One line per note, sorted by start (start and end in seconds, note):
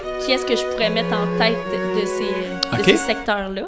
0.00 0.80 B3
0.00 0.81 F#4
0.00 0.42 D#5
0.00 0.83 D#5
0.42 1.64 B4
0.80 1.61 F3
0.80 1.65 G#4
0.80 2.45 C#5
1.64 2.03 F#3
1.64 2.45 F#4
1.64 2.03 A#4
2.03 2.44 G#3
2.03 2.43 B4
2.44 3.26 A#3
2.44 3.26 C#4
2.44 3.25 C#5
2.44 3.26 F#5